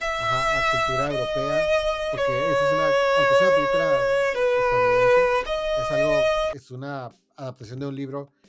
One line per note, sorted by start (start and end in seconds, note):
0.00 1.09 E5
1.10 2.17 D#5
2.17 4.34 C#5
4.34 5.43 B4
5.45 6.53 D#5